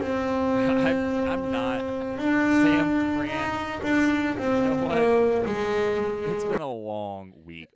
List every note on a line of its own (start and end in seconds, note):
0.00 2.18 C4
2.18 3.26 D4
3.26 3.81 D#4
3.82 4.37 D4
4.37 4.90 C4
4.90 5.44 A#3
5.45 6.55 G#3